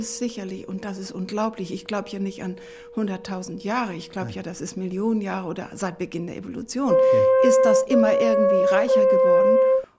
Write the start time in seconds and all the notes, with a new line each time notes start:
0.00 A#4
6.86 C5
7.89 C#5
8.87 C5